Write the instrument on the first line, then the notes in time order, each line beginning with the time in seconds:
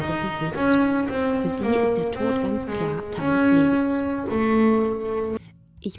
double bass
0.00 D#4
0.54 C#4
1.09 C4
1.62 A#3
2.15 C4
2.67 G#3
3.18 C#4
4.30 A3